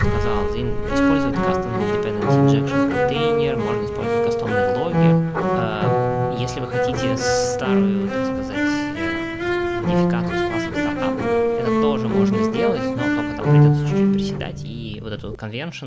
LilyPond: \new Staff \with { instrumentName = "double bass" } { \time 4/4 \tempo 4 = 134 gis2 cis'4 fis4 | gis4 cis4 cis'8 b8 ais4 | gis4 ais4 b4 e4 | fis4 b,2 b8 c'8 |
b4 g4 c'4 d'4 | e'4 f'4 f4 f'8 e'8 | d'8 c'8 ais4 a4 g8 a8 | ais8 c'8 d'4 d4 g4 | }